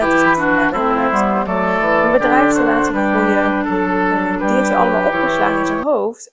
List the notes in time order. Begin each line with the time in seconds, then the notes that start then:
0.00 E3 E4 G4 B4
0.36 D4 F#4
0.72 A3 C4 E4 C5
1.11 G3 B3
1.45 F#3 A3 A4 D5
1.79 E3
2.18 D3 D4 G4
2.54 F#4 C5
2.92 G3 G4 B4
3.64 F#3 A4
4.38 G3 G4 B4
4.76 F#3
5.11 E3 E4 C#5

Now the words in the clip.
Het is niet voor mij weggelegd om mijn bedrijf te laten groeien. die heeft hij allemaal opgeslagen in zijn hoofd.